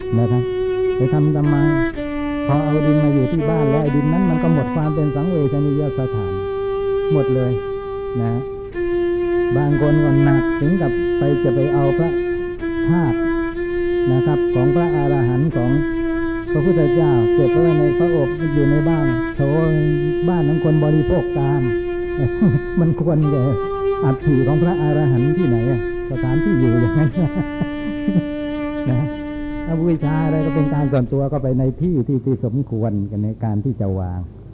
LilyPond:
\new Staff \with { instrumentName = "viola" } { \time 4/4 \tempo 4 = 62 fis'4. e'8 d'4. a8 | b4 g'2.~ | g'4 f'4 e'4 f'4~ | f'4 e'4 f'2 |
e'4 f'2 e'4 | f'1 | g'4 f'2 e'4 | d'2. cis'4 | }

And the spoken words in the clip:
นะครับไปทำทำไมพอเอาดินมาอยู่ที่บ้านแล้วดินนั้นมันก็หมดความเป็นสังเวชนียสถานหมดเลยนะบางคนก็หนักถึงกับไปจะไปเอาพระธาตุนะครับ ของพระอาหารหันต์ของพระพุทธเจ้า เก็บไว้ในพระอบมันอยู่ในบ้านโถบ้านของคนบริโภคกามมันควรแก่อัฐิของพระอรหันต์ที่ไหนอะสถานที่อยู่อย่างนั้นนะนะอบูชาอะไรก็เป็นการส่วนตัวก็ไปในที่ที่ที่สมควรกันในการที่จะวาง